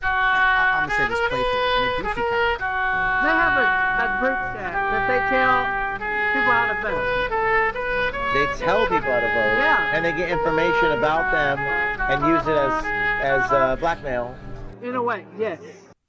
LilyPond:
\new Staff \with { instrumentName = "oboe" } { \time 4/4 \tempo 4 = 140 fis'2 gis'8 ais'8 b'4~ | b'8. gis'16 ais'4 fis'2~ | fis'2. g'4~ | g'2 gis'2 |
b'4 a'4 b'4 cis''4 | b'8. a'16 gis'2. | ais'2 fis'4 gis'4 | fis'8 e'8 dis'4 gis'4 fis'8 e'8 | }